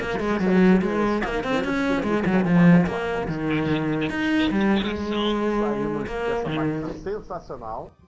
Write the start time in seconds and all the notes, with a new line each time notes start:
0.00 A#3
0.19 G#3
0.40 F#3
0.81 G#3
1.24 A#3
1.43 C4
1.63 C#4
2.03 G#3
2.25 F#3
2.44 F3
2.86 A#3
3.28 D#3
4.09 D#4
4.50 G3
4.82 G#3
6.06 A#3
6.46 D#3